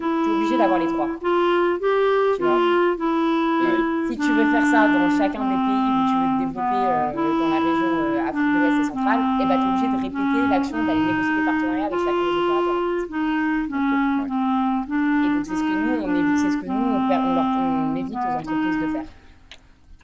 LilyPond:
\new Staff \with { instrumentName = "clarinet" } { \time 4/4 \tempo 4 = 101 e'2 f'4 g'4 | f'4 e'2 d'4~ | d'4 c'2 b4 | e'2 d'4 c'4~ |
c'4 cis'4 dis'2 | f'2 dis'4 cis'4 | c'4 d'4 dis'4 d'4 | c'2~ c'8 b8 dis'4 | }